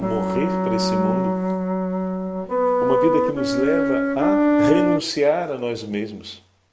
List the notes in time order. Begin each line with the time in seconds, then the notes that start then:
0.00 F#3
2.48 B3
3.34 C#4
4.18 D4